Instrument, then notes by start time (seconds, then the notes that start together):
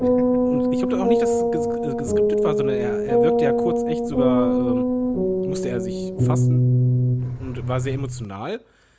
tuba
0.00 B3
1.03 A#3
2.06 G#3
3.08 A#3
4.14 B3
5.14 F#3
6.18 B2